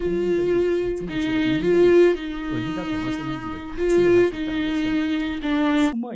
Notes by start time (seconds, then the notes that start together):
0.00 F4
1.08 D#4
1.62 F4
2.14 D#4
3.77 F4
4.32 D#4
5.42 D4